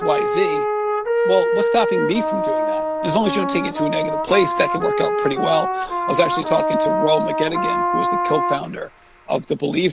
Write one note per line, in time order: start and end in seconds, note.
0.00 1.05 G#4
1.05 2.12 A#4
2.13 3.20 D#4
3.23 3.74 C#4
3.74 4.27 D#4
4.29 4.80 F4
4.80 5.33 G#4
5.34 5.88 F#4
5.89 6.42 F4
6.43 7.50 D#4
7.53 8.61 F4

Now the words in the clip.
Y, Z." Well, what's stopping me from doing that? As long as you don't take it to a negative place, that can work out pretty well. I was actually talking to Ro McGettigan, who is the co-founder of the Believe